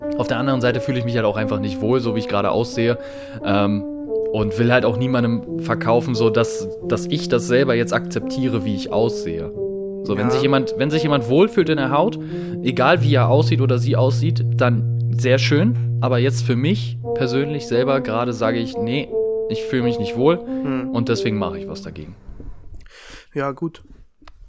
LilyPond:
\new Staff \with { instrumentName = "tuba" } { \time 4/4 \tempo 4 = 88 d'4 cis'4 c'4 b4 | cis'4 d'4 a4 b4 | e4 a4 f2 | c'4 gis4 g4 a4 |
ais4 dis4 f4 ais,4~ | ais,1~ | ais,4 ais4 b4 c'8 ais8 | a4 ais4 c'4 g4 | }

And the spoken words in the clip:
Auf der anderen Seite fühle ich mich halt auch einfach nicht wohl, so wie ich gerade aussehe. Ähm, und will halt auch niemandem verkaufen, so dass, dass ich das selber jetzt akzeptiere, wie ich aussehe. So, ja. wenn sich jemand, wenn sich jemand wohlfühlt in der Haut, egal wie er aussieht oder sie aussieht, dann sehr schön, aber jetzt für mich persönlich selber gerade sage ich, nee, ich fühle mich nicht wohl hm. und deswegen mache ich was dagegen. Ja, gut.